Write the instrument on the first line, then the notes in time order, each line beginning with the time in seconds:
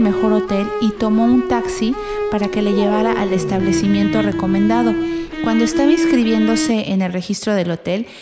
viola
0.00 F#4
0.47 G#4
0.98 F#4
1.92 G#4
2.39 F#4
3.59 E4
3.84 D#4
4.31 E4
5.32 D#4
5.71 E4
6.24 D#4